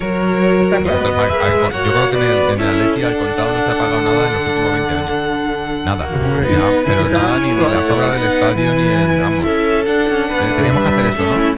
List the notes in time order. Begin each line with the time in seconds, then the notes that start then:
0.00 F#3 F#4 A#4 C#5
0.84 B3 B4 D#5
1.27 A#3 G#4 E5
1.49 G#3
1.70 A#3 F#4 C#5 F#5
2.12 B3 B4 D5
2.56 C#4 E4 A4 E5
2.99 D4 F#5
3.86 D3
6.00 A#3 F#4
6.22 C#4
6.41 B3 D#4 B4
6.83 E4 G#5
7.07 D#4
7.27 C#4 C#5
7.52 B3
7.70 A3 F#5
8.14 B3 D#4 B4
8.55 E3 E4 G#5
9.42 C#4 A4 E5
9.85 D4 F#5
10.09 C#4
10.28 B3 B4
10.49 A3
10.68 G3 E5
11.14 A3 C#4 A4
11.36 E4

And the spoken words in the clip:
Está claro. Al- yo creo que en el, en el Atleti al contado no se ha pagado nada en los últimos 20 años. Nada. No, hombre, y- Nada, y pero nada, ni, ni las obras del estadio, ni el. Vamos. Eh, teníamos que hacer eso, ¿no?